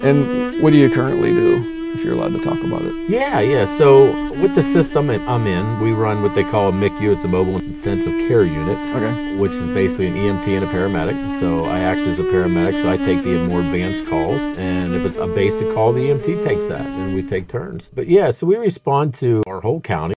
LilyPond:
\new Staff \with { instrumentName = "viola" } { \time 4/4 \tempo 4 = 111 b4 e'4 f'4 e'4~ | e'2 d'2 | cis'4 d'2.~ | d'2~ d'8 e'4 d'8~ |
d'4. b4 d'4.~ | d'8 cis'4 d'4 fis'8 e'8 d'8 | cis'8 b8 cis'8 dis'8 e'8 d'8 cis'8 b8 | a2 gis4 cis'4 | }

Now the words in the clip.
And what do you currently do, if you're allowed to talk about it? Yeah, yeah. So with the system I'm- in, we run what they call a MICU. It's a mobile intensive care unit. Okay. which is basically an EMT and a paramedic. So I act as the paramedic, so I take the more advanced calls. And if it's a basic call, the EMT takes that, and we take turns. But yeah, so we respond to our whole county.